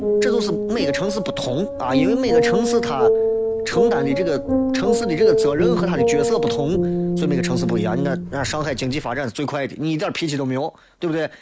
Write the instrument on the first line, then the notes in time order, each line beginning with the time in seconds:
tuba
0.00 G#3
0.78 C#4
1.89 C4
2.27 A#3
2.96 A3
3.73 A#3
4.09 C#4
4.48 C4
4.83 A#3
5.18 A3
5.58 F3
5.96 A#3
6.72 F3